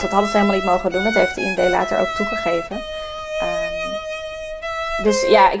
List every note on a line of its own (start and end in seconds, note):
0.00 0.89 E5
0.91 1.36 F#5
1.37 1.57 G#5
1.57 1.79 F#5
1.80 2.70 E5
2.71 4.61 D#5
4.61 5.05 E5
5.05 5.51 C5